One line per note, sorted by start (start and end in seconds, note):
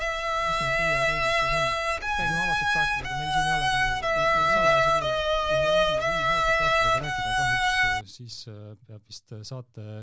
0.00 2.00 E5
2.01 3.01 G#5
3.04 4.01 F#5
4.01 5.01 E5
5.01 6.00 D#5
6.00 7.00 E5
7.03 8.01 F#5